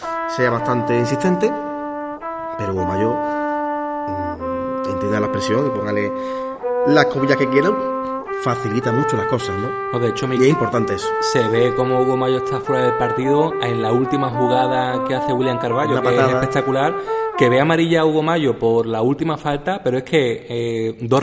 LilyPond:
\new Staff \with { instrumentName = "trombone" } { \time 4/4 \tempo 4 = 109 e'4 d'2. | e'4 d'2. | c'1 | b4 c'2 g'4 |
a'4 g'2 f'8 g'8 | a'4 g'2 a'4 | d'8 g'4 fis'8 d'4 c'8 d'8 | e'8 f'8 g'2 a'8 f'8 | }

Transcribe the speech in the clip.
sea bastante insistente, pero Hugo Mayo mm, entienda la expresión y póngale las cobillas que quiera, facilita mucho las cosas, ¿no? de hecho, y es importante eso. Se ve como Hugo Mayo está fuera del partido en la última jugada que hace William Carballo, que es espectacular, que ve amarilla a Hugo Mayo por la última falta, pero es que eh, dos